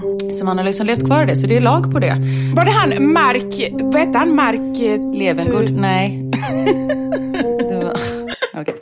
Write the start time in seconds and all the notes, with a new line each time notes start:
0.00 G3
0.95 C3
2.79 G3
3.70 C4
5.54 C3
6.47 C4
7.40 A#3